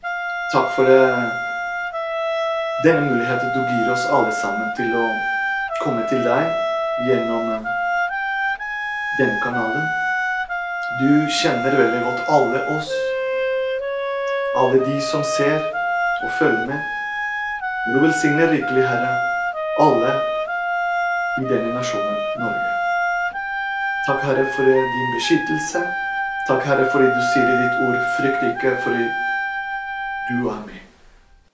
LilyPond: \new Staff \with { instrumentName = "clarinet" } { \time 4/4 \tempo 4 = 63 f''2 e''4 f''4~ | f''4 g''4 e''2 | f''8 g''8 gis''4 fis''4 f''4~ | f''4. c''4 cis''4 dis''8~ |
dis''8 f''8 fis''8 gis''4 fis''4 f''8~ | f''8 dis''4 f''4 dis''4 f''8~ | f''8 g''4 gis''8 ais''8 gis''8 g''4 | f''2 g''2 | }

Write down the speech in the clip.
Takk for denne muligheten du gir oss alle sammen til å komme til deg gjennom denne kanalen. Du kjenner veldig godt alle oss, alle de som ser og følger med. Må du velsigne rikelig, Herre, alle i denne nasjonen, Norge. Takk, Herre, for din beskyttelse. Takk, Herre, fordi du sier i ditt ord 'frykt ikke', fordi du er med.